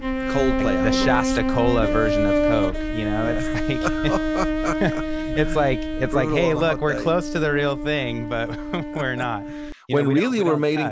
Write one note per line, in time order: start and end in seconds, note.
0.00 1.81 C4
1.81 2.71 D4
2.72 6.35 D#4
6.35 9.72 D4